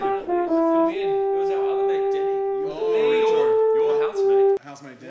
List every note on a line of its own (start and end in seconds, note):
0.00 0.22 G4
0.27 0.47 F4
0.47 0.91 E4
0.91 2.75 G4
2.77 4.13 A4
4.13 4.57 G4